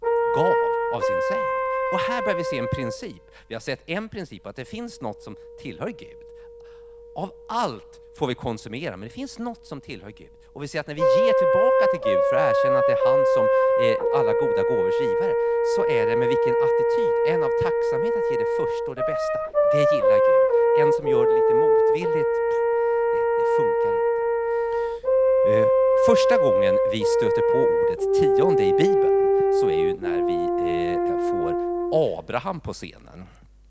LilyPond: \new Staff \with { instrumentName = "horn" } { \time 4/4 \tempo 4 = 60 ais'4 c''2 ais'4~ | ais'1~ | ais'2. c''4 | cis''4 c''4 ais'2~ |
ais'2. dis''8 d''8 | c''8 ais'8 a'4 ais'2~ | ais'4 c''2 ais'4 | g'2 f'2 | }